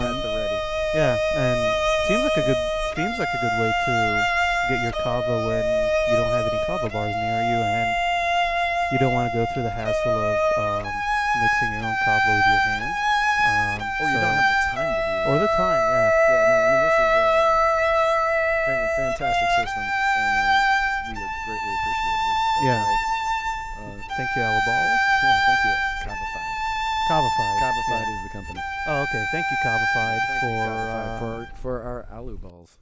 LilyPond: \new Staff \with { instrumentName = "violin" } { \time 4/4 \tempo 4 = 61 dis''2. f''4~ | f''4 dis''2 f''4~ | f''2 dis''4 gis''4 | g''4 gis''4 g''4 e''4~ |
e''2.~ e''8 f''8 | g''4. a''2~ a''8~ | a''8 g''2 a''4.~ | a''4 g''2. | }